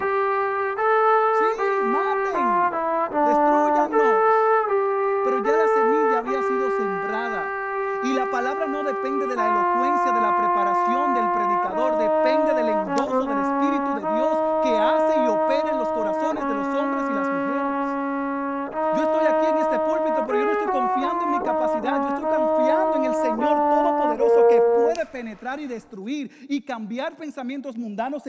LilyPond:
\new Staff \with { instrumentName = "trombone" } { \time 4/4 \tempo 4 = 77 g'4 a'4 g'4 f'8 e'8 | d'4 a'4 g'4 a'4 | g'1 | f'2. dis'4~ |
dis'8 cis'16 c'16 cis'4 dis'2~ | dis'4 cis'2. | dis'2 gis'8 fis'8 f'8 dis'8 | cis'8 dis'4. d'4 ais4 | }